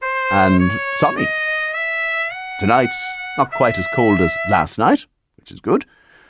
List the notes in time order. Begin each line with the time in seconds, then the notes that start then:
0.01 C5
0.59 C#5
1.16 D#5
1.73 E5
2.30 F#5
3.51 E5